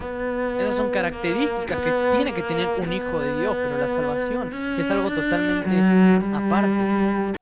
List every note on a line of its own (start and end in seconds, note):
0.00 1.12 B3
1.12 1.68 A#3
1.70 2.26 B3
2.26 2.82 A#3
2.85 4.52 B3
4.52 5.07 C#4
5.07 5.64 D4
5.64 6.21 F#3
6.21 7.34 G3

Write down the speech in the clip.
Esas son características que tiene que tener un hijo de Dios, pero la salvación es algo totalmente aparte.